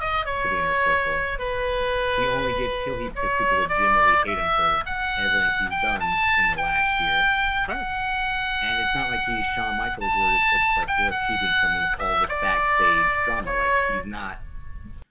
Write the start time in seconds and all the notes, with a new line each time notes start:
0.00 D#5
0.25 C#5
1.38 B4
3.15 C#5
3.68 D5
4.26 E5
4.85 F#5
5.70 G5
6.00 A5
6.56 G5
7.68 F#5
10.00 A5
10.87 G5
11.11 F#5
11.98 E5
12.28 D5
13.45 C#5